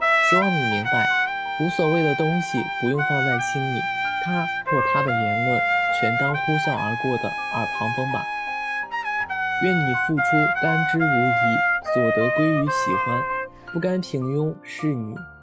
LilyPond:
\new Staff \with { instrumentName = "trumpet" } { \time 4/4 \tempo 4 = 142 e''4 g''4 fis''4 g''4~ | g''2. fis''4 | g''2. c''4 | f''2. g''4 |
gis''1~ | gis''4 ais''8 gis''8 fis''2 | f''4 fis''4 f''2 | dis''2 c''2 | }